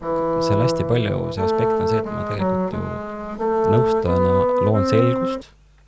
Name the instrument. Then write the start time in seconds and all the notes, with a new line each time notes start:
bassoon
0.01 E3
1.36 A3
2.04 G#3
2.38 F#3
2.71 G#3
3.38 A3
4.04 B3
4.72 C4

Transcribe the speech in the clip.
seal hästi palju see aspekt on see, et ma tegelikult ju nõustajana loon selgust